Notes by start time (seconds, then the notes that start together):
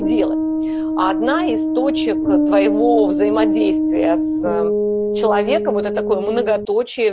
0.00 D#4
2.24 D4
3.30 D#4
4.43 G#3